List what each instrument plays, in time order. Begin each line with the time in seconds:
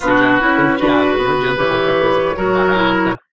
0.00 bassoon B3, clarinet D4, oboe F#4, flute B4
0.40 bassoon C#4, clarinet E4
0.78 bassoon D4, clarinet F#4, oboe B4
1.17 bassoon B3
1.56 bassoon E3, clarinet G4, flute C#5
2.36 bassoon F#3, clarinet F#4, oboe A#4
2.75 clarinet E4